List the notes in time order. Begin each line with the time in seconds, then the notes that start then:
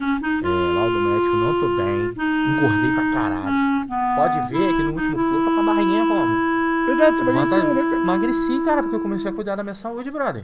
0.00 C#4
0.20 D#4
0.42 F4
2.15 D#4
3.41 C#4
3.87 B3
4.50 E4
4.93 D#4
5.14 E4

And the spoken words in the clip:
É, laudo médico, não tô bem. Engordei pra caralho. Pode ver que no último flow tô com a barriguinha como? Verdade, você Vanta- emagreceu, né, cara? Emagreci, cara, porque eu comecei a cuidar da minha saúde, brother.